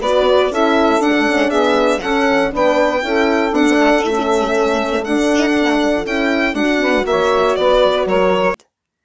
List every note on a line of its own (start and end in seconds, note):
0.00 0.50 B3
0.00 0.52 F#4
0.00 0.50 B4
0.00 0.52 D5
0.50 1.00 C#4
0.50 1.00 E4
0.50 1.48 A4
0.50 1.02 E5
1.00 1.25 D4
1.00 2.01 D4
1.00 1.49 F#5
1.26 1.51 C#4
1.48 2.02 B3
1.48 1.99 G#4
1.48 2.00 E5
2.00 2.53 C#4
2.00 2.50 C#4
2.00 2.51 A4
2.00 2.51 F#5
2.50 3.03 B3
2.50 3.00 D4
2.50 3.02 B4
2.56 3.54 G5
3.02 3.51 C#4
3.02 3.52 E4
3.02 6.80 A4
3.51 4.02 D4
3.51 4.04 D4
3.51 4.04 F#5
4.04 5.05 A3
4.04 5.05 C#4
4.04 5.04 E5
5.04 6.05 D4
5.04 6.05 F#5
6.05 6.53 C#4
6.05 6.55 E4
6.05 6.54 G5
6.53 7.03 D4
6.53 8.54 F#4
6.53 7.05 F#5
6.81 7.06 B4
7.05 7.56 A#3
7.05 7.59 C#5
7.05 7.55 E5
7.55 8.05 B3
7.55 8.06 B4
7.55 8.05 D5
8.05 8.54 F#3
8.05 8.54 A#4
8.05 8.54 C#5